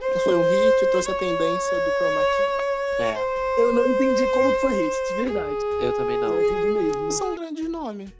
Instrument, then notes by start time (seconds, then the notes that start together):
violin
0.00 C5
1.05 C#5
3.15 C5
5.27 G#4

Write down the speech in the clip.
Foi um hit, trouxe a tendência do chroma key. É, Eu não entendi como que foi hit, de verdade. eu também Não, não. entendi mesmo. São grandes nomes.